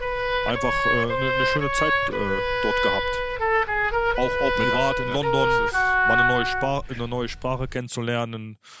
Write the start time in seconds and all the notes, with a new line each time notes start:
0.00 B4
0.54 C#5
1.09 C5
1.59 C#5
2.11 B4
3.39 A4
3.67 G#4
3.91 A#4
4.14 B4
5.22 A#4
5.72 F#4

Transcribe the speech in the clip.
einfach eine äh, ne schöne Zeit äh, dort gehabt. Auch, auch privat in Ja, London, mal eine neue, Sprache, eine neue Sprache kennenzulernen,